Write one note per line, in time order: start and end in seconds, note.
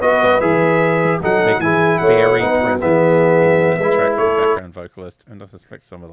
0.00 0.40 B3
0.00 0.40 F#4
0.00 1.20 B4
0.00 0.40 D#5
0.40 1.20 E3
0.40 1.20 G#4
0.40 1.20 E5
1.20 1.59 F#3
1.20 1.62 D#4
1.20 1.60 A4
1.20 1.60 F#5
1.59 1.99 E3
1.59 2.39 E4
1.59 2.00 G#4
1.59 1.98 G#5
1.98 2.41 A3
1.98 2.40 C#5
1.98 2.78 F#5
2.39 2.82 B3
2.39 2.79 D#4
2.39 2.60 B4
2.60 2.81 F#4
2.80 3.78 E3
2.80 3.80 B3
2.80 3.77 G#4
2.80 4.17 E5
3.77 4.18 G#3
3.77 4.59 E4
3.77 4.17 B4
4.17 4.58 A3
4.17 4.59 A4
4.17 4.57 C#5